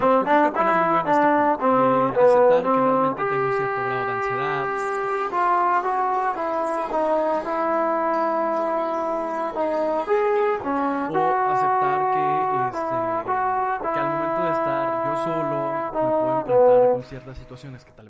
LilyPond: \new Staff \with { instrumentName = "trombone" } { \time 4/4 \tempo 4 = 113 c'8 d'8 e'4 d'4 c'4 | b4 c'4 g'2~ | g'2 f'4 fis'4 | e'4 dis'4 e'2~ |
e'2 dis'4 gis'4 | cis'4 fis'2. | e'4 fis'4 e'2~ | e'2 dis'4 b4 | }